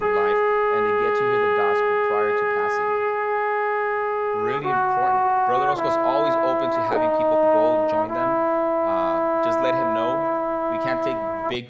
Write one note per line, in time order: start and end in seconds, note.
0.01 4.62 G#4
4.63 5.76 F#4
5.76 6.92 E4
6.93 8.08 D#4
8.08 11.54 E4